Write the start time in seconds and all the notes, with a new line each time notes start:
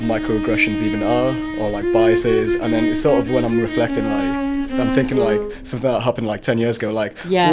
0.00 D#4
1.82 F4
2.24 F#4
2.45 F4
2.61 D#4
3.05 C#4
3.27 D#4
3.49 F4
3.68 D#4
3.85 C#4
4.69 C4
5.11 G#3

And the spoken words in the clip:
microaggressions even are or like biases. And then it's sort of when I'm reflecting, like, I'm thinking like something that happened like 10 years ago, like, Yeah.